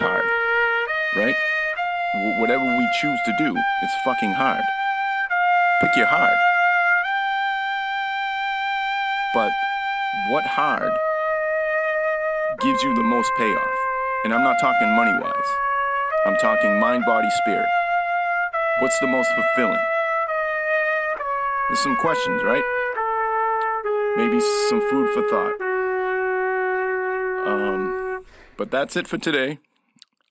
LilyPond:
\new Staff \with { instrumentName = "trumpet" } { \time 4/4 \tempo 4 = 68 ais'4 dis''4 f''2 | g''2 f''2 | g''1~ | g''16 dis''2 c''4.~ c''16~ |
c''16 f''4 cis''4 dis''4 f''8.~ | f''4 e''2 dis''4 | cis''4 b'4 a'4 gis'4~ | gis'4 fis'2. | }